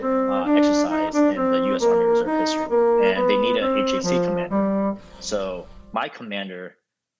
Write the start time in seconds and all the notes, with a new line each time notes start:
0.00 C4
0.44 D4
0.89 D#4
1.12 D4
1.35 C4
1.79 A#3
2.25 D#4
2.69 A#3
3.14 B3
3.59 C4
4.03 F3
4.49 G3